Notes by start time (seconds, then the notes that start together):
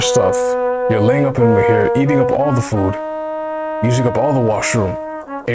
0.00 B3
1.38 A#3
2.04 B3
2.39 C#4
2.75 D#4
5.26 C#4